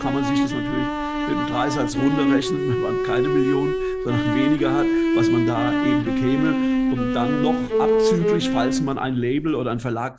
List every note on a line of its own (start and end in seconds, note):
0.00 0.48 C#4
0.49 1.93 D4
1.93 2.41 C#4
2.42 4.08 F#4
4.08 4.56 D4
4.59 5.55 E4
5.55 6.03 D4
6.05 6.95 C4
6.95 7.67 B3
7.70 8.18 A3
8.20 8.39 G#3
8.39 8.87 C4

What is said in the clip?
kann man sich das natürlich mit einem Dreisatz runterrechnen, wenn man keine Million, sondern weniger hat, was man da eben bekäme. Und dann noch abzüglich, falls man ein Label oder ein Verlag